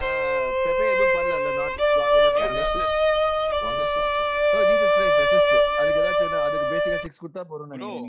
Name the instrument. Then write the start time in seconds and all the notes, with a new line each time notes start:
violin
0.00 C5
1.78 D5
2.36 D#5
3.51 D5